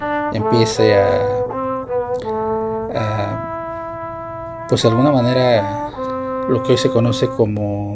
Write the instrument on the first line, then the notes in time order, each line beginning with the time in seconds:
trombone
0.00 D4
0.39 A3
0.75 B3
1.51 C4
1.87 B3
2.22 A3
2.94 E4
4.81 F4
5.16 E4
5.55 D4
5.95 C4